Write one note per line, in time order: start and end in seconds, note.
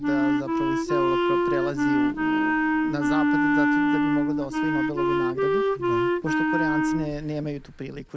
0.00 0.43 D4
0.43 0.86 E4
0.86 1.72 F4
1.73 2.13 D4
2.13 2.96 D#4
2.96 4.46 D4
4.49 4.92 D#4
4.93 5.34 F4
5.34 5.77 G4
5.78 6.21 F4
6.22 7.07 D#4